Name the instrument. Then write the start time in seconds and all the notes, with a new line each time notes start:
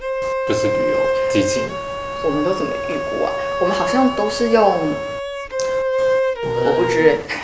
violin
0.00 C5
1.69 C#5
5.50 C5
6.35 A#4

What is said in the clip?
就是旅游基金？我们都怎么预估啊？我们好像都是用，我们我不知欸